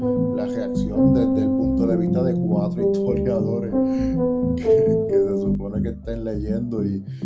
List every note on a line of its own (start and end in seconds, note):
0.00 0.92 B3
0.94 1.87 C4
1.87 2.78 F3
2.78 3.70 G3
3.71 4.16 C4
4.16 4.62 B3
4.64 5.09 A3
5.09 5.55 G3